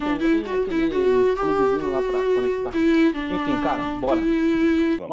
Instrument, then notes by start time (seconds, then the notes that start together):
viola
0.00 D4
0.19 E4
0.46 F#4
0.70 E4
0.91 F#4
1.36 G4
1.79 F#4
2.73 E4
3.13 D4
4.10 E4